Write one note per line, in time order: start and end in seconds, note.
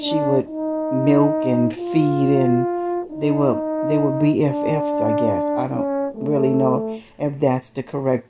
0.00 0.44 D4
0.45 1.76 D#4
1.76 3.07 F4
3.09 4.39 D#4
4.39 5.69 D4
5.69 6.12 C#4
6.14 7.01 A3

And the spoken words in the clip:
she would milk and feed and they were they were BFFs, I guess. I don't really know if that's the correct